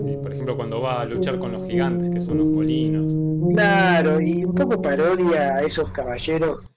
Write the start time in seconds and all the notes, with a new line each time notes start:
0.00 C#3
1.14 F#3
1.70 F3
2.29 D#3
3.40 F3
4.53 F#3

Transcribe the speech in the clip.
Y por ejemplo, cuando va a luchar con los gigantes, que son los molinos. Claro, y un poco parodia a esos caballeros